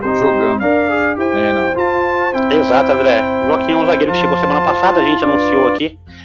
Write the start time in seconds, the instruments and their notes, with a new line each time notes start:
0.00 tuba C4, trombone D#4, horn G4, trumpet C5
0.59 tuba D4, trombone A#4, horn D5, trumpet F5
0.89 trombone G#4
1.15 tuba E4, trombone G4, horn C5, trumpet G5
1.74 trombone F4, tuba F4, trumpet A5
2.33 tuba C4, trombone E4, trumpet G5
4.06 tuba F3, trombone F4, trumpet A5
4.66 tuba F4
4.93 tuba E4
5.21 tuba D4, horn B4, trumpet D5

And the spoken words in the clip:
jogando, né, Reinaldo? Exato, André. Joaquim é um zagueiro que chegou semana passada, a gente anunciou aqui.